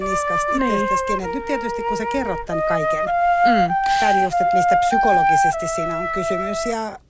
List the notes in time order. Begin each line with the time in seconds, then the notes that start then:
0.00 D5
0.58 C5
1.22 A#4
2.48 D#5
3.06 F5
3.68 G5
4.30 F5
4.90 G5
5.51 E5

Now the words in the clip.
niskasta niin. itsestäskin? Et nyt tietysti kun sä kerrot tämän kaiken, mm. tämän just, että mistä psykologisesti siinä on kysymys ja,